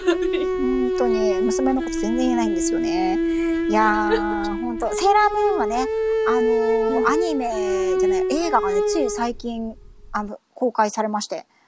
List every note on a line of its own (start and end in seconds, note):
0.00 1.76 F#4
1.77 4.86 E4
4.86 5.74 G#4
5.74 7.50 A4
7.51 8.39 F#4
8.40 9.28 G#4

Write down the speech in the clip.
本当に、娘のこと全然言えないんですよね。いやー、 本当セーラームーンはね、あのーうんアニメじゃない、映画がね、つい最近、あの、公開されまして、